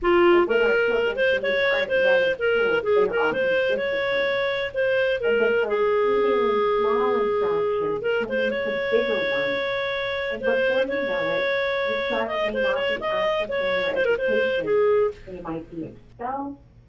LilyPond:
\new Staff \with { instrumentName = "clarinet" } { \time 4/4 \tempo 4 = 127 f'4 ais'4. c''8 cis''4 | c''4 ais'4 gis'8 ais'8 c''4 | cis''2 c''4 ais'4 | gis'1~ |
gis'4 ais'8 c''8 cis''2~ | cis''2 c''4 cis''4~ | cis''2 dis''8 c''8 cis''8 dis''8~ | dis''8 cis''4 c''16 ais'16 c''4 gis'4 | }